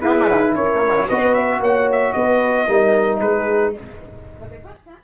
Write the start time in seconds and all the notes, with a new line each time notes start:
0.00 E4 G#4 B4
0.31 D#4
0.54 C#4 A#4 C#5
1.06 B3 F#4 B4 D#5
1.34 E5
1.60 A#3 C#5 F#5
1.91 E5
2.12 B3 B4 D#5
2.67 G3 D#4 A#4
3.20 G#3 G#4 B4